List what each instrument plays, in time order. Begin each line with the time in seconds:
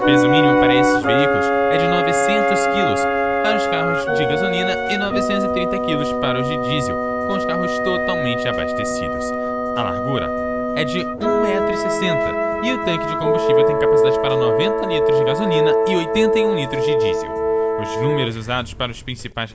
0.00 tuba D4, trombone F#4, horn B4, trumpet F#5
1.01 tuba C#4, trombone G#4, horn C#5, trumpet F5
4.05 tuba A#3, trombone F#4, trumpet F#5
5.09 tuba B3, horn B4, trumpet D#5
11.19 tuba G#3, trombone E4, trumpet E5
13.22 tuba A3, horn A4, trumpet C#5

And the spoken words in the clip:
peso mínimo para esses veículos é de 900 kg para os carros de gasolina e 930 kg para os de diesel, com os carros totalmente abastecidos. A largura é de 1,60m e o tanque de combustível tem capacidade para 90 litros de gasolina e 81 litros de diesel. Os números usados para os principais